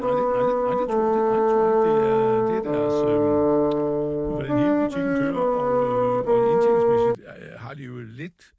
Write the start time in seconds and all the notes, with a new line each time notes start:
0.00 B3
0.87 A3
2.63 D3
4.47 D4
4.90 C#4
5.33 B3
6.25 A#3